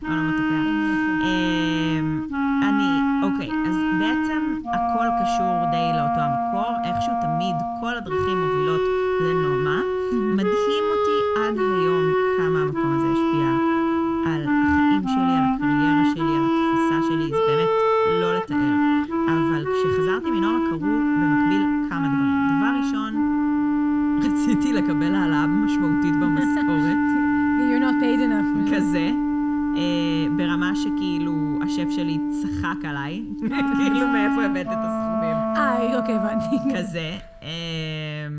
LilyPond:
\new Staff \with { instrumentName = "clarinet" } { \time 4/4 \tempo 4 = 52 dis'2 cis'4 dis'4 | ais2. fis'4~ | fis'4 gis'4 fis'4 e'4~ | e'8 d'8 c'8 d'8 e'4 a'4 |
d'8 e'8 fis'8 e'8 d'4 cis'4 | d'1~ | d'1~ | d'4 cis'4 a2 | }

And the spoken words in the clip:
אונומטופיה. אני, אוקיי, אז בעצם הכל קשור די לאותו המקור, איכשהו תמיד כל הדרכים מובילות לנומה. מדהים אותי עד היום כמה המקום הזה השפיע על החיים שלי, על הקריירה שלי, על התפיסה שלי, זה באמת לא לתאר. אבל כשחזרתי מנומה קרו במקביל כמה דברים. דבר ראשון, רציתי לקבל העלאה משמעותית במשכורת. You're not paid enough. כזה. אה, ברמה שכאילו השף שלי צחק עליי, כאילו מאיפה הבאת את הסכומים, אה, אוקיי, הבנתי. כזה. אה,